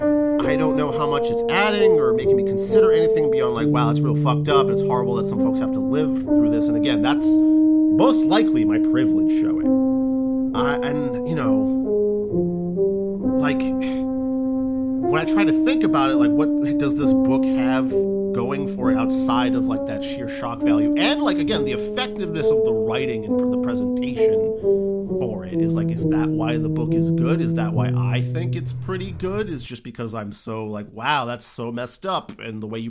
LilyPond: \new Staff \with { instrumentName = "tuba" } { \time 4/4 \tempo 4 = 67 d'8 c'8 ais4 a8 g8 a4 | d4 g4 c'4 d'4 | dis'2~ dis'8. c'4 b16~ | b8. c'8 gis8 f8 g8 c'4~ c'16~ |
c'8. f'16 dis'4 d'4 c'4 | g4 c'4 cis'4 d'4 | gis4 a4 b4 a8 g8 | fis8 e8 dis4 e4 b,4 | }